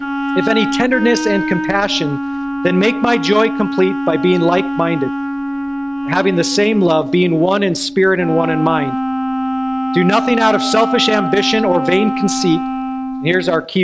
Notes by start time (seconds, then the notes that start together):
0.00 C#4
0.88 D#4
1.81 C#4
8.16 C4